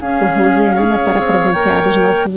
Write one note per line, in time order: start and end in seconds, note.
0.00 1.14 C#4
0.00 0.74 C#4
0.00 0.75 G#4
0.00 1.52 F5
0.74 1.50 G#4
0.74 2.27 C#5
1.19 1.53 C4
1.52 2.27 A#3
1.52 2.27 A#4
1.52 2.27 G5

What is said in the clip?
por Rosiana para presentear os nossos